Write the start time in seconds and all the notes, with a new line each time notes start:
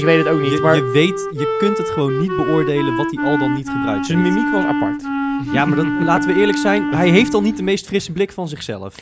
0.00 G4
1.35 A4
2.05 G4
2.25 F#4
2.73 E4
3.13 D4
3.63 C#4
4.10 D4
5.00 C#4
5.44 D4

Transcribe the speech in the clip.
Ik weet het ook niet, je, maar je weet, je kunt het gewoon niet beoordelen wat hij al dan niet gebruikt zijn heeft. mimiek was apart. Ja, maar dat, laten we eerlijk zijn. Hij heeft al niet de meest frisse blik van zichzelf.